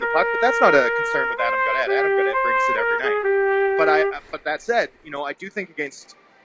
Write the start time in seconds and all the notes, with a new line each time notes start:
0.00 A#4
1.37 C5
1.86 G4
2.33 C5
2.77 A#4
3.03 G#4
3.23 G4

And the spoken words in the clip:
the puck. But that's not a concern with Adam Gaudette. Adam Gaudette brings it every night. But I, but that said, you know, I do think against,